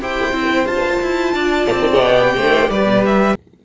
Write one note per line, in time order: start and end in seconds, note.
0.00 0.32 E4
0.00 0.32 G4
0.00 1.34 C5
0.00 0.66 G5
0.32 0.66 C4
0.32 0.65 E4
0.65 2.00 F4
0.65 1.00 F4
0.65 2.01 A5
1.01 1.33 E4
1.33 1.67 D4
1.33 2.35 D5
1.69 2.02 C4
2.01 2.35 B3
2.01 3.36 G4
2.01 2.70 G5
2.35 2.69 A3
2.35 2.70 C5
2.69 3.36 G3
2.69 3.36 B4
2.69 3.04 D5
3.05 3.36 E5